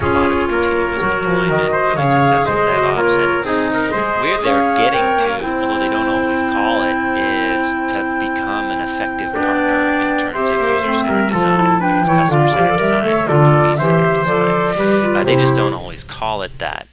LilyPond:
<<
  \new Staff \with { instrumentName = "flute" } { \time 4/4 \tempo 4 = 122 cis''2. dis''4 | f''4 dis''4 cis''4 dis''4~ | dis''4 f''4 g''8. f''16 g''4~ | g''1~ |
g''1~ | g''4 e''2 a''4 | g''4 f''4 e''4 d''4 | e''4 d''2 c''4 | }
  \new Staff \with { instrumentName = "trumpet" } { \time 4/4 gis'4 ais'2~ ais'8 c''8 | cis''4 c''4 ais'4 gis'8 ais'8 | c''4 cis''2 c''4~ | c''1~ |
c''2. d''4~ | d''4 c''4. ais'8 a'4 | b'8 cis''8 d''4. cis''8 a'4 | c''2 b'4 g'4 | }
  \new Staff \with { instrumentName = "clarinet" } { \time 4/4 f'2 fis'2 | gis'4. fis'8 f'4 dis'4 | gis'2 ais'4 e'4~ | e'1~ |
e'2. d'4~ | d'4 g'4 c'4 f'8 e'8 | d'8 e'8 f'8 g'16 a'16 ais'8 a'8 f'4 | g'4 a'4 g'8 f'8 e'4 | }
  \new Staff \with { instrumentName = "double bass" } { \time 4/4 cis'4 ais4 fis8 f8 dis4 | cis4 gis4 ais4 c'4 | gis4 cis'4 c'8 ais8 c'4~ | c'1~ |
c'2. b4~ | b4 c'8 ais8 a8 g8 f4~ | f8 e8 d8 f8 g8 a8 d4 | e4 f4 g4 c4 | }
>>